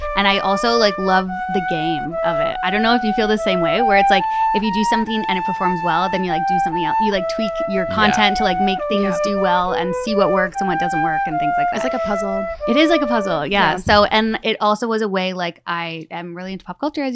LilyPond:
\new Staff \with { instrumentName = "flute" } { \time 4/4 \tempo 4 = 143 d''2. fis''4~ | fis''4 e''4 fis''2 | e''4 g''4 a''4 ais''4 | a''2. g''4 |
a''4 e''2 fis''4~ | fis''4 d''2 b'4 | d''4 g''2 f''4 | e''2 d''2 | }